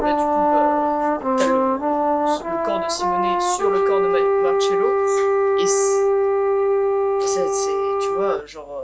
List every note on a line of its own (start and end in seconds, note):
0.00 1.20 D4
1.21 1.79 C4
1.79 2.39 D4
2.41 2.99 E4
2.99 3.58 F4
3.58 8.38 G4